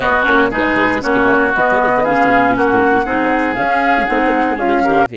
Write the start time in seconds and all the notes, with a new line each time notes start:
0.00 B3 F#4 D#5
0.23 A#3 C#4 C#5
0.51 G#3 D#4 G#4 B4
1.00 A#3 C#4 F#4 C#5
1.54 B3 D#5
2.03 C#4 G#4 F5
2.56 A#3 F#4 F#5
3.05 C4 D#4 G#4
3.55 C#4 F5
4.05 C4 D#4 F#5
4.56 C#4 F4 F5
4.84 G4 A#4